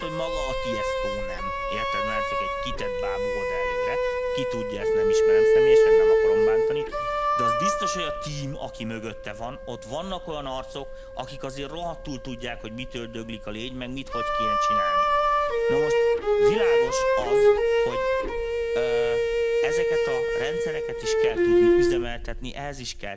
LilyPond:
\new Staff \with { instrumentName = "viola" } { \time 4/4 \tempo 4 = 87 c''2 cis''2 | b'2. a'4~ | a'2 d''2 | c''1~ |
c''1~ | c''8 d''2 ais'4 gis'8 | ais'8 c''8 gis'8 ais'8 c''8 ais'4.~ | ais'2~ ais'8 a'8 f'4 | }